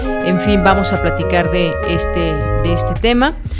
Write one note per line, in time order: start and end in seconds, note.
0.00 0.59 C4
0.00 1.19 G#4
0.00 0.88 D#5
0.00 0.33 G#5
0.34 0.62 F#5
0.62 1.20 C#4
0.62 1.21 F5
0.88 2.35 C#5
1.19 1.79 F#3
1.19 1.77 A#4
1.19 2.96 D#5
1.79 2.37 G#3
1.79 2.66 G#4
2.37 2.96 G#2
2.37 2.96 C5
2.66 2.95 F#4